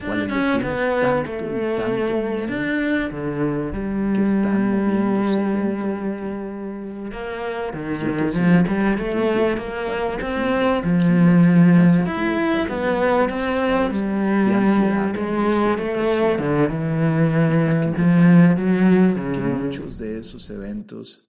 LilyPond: \new Staff \with { instrumentName = "cello" } { \time 4/4 \tempo 4 = 97 d'8 cis'8 b4 a2 | d'4 d4 g2~ | g2.~ g8 ais8~ | ais8 dis4 f8 g8 a4 ais8~ |
ais8 c'4 f2 e'8~ | e'8 b4 c'4 g4.~ | g8 gis4 a4 d8 e4~ | e4 f4 fis4 cis4 | }